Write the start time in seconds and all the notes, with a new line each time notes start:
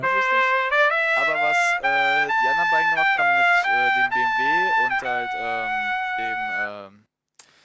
0.02 C5
0.70 D5
0.90 E5
1.34 F5
1.82 G5
2.28 A5
2.96 G5
3.17 F5
3.63 G5
4.10 A5
4.90 G5
5.04 F#5